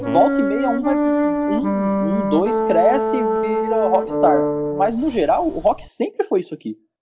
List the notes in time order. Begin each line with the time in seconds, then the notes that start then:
0.00 C#4
0.81 D4
1.61 G3
2.43 A3
4.07 D3